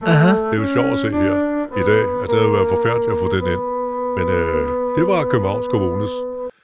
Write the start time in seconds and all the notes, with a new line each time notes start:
0.01 A3
0.56 C#4
1.11 D4
1.70 B3
2.26 A#3
3.38 B3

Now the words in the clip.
aha. Det er jo sjovt at se her i dag, at det havde været forfærdeligt at få den ind. Men øh, det var Københavns Kommunes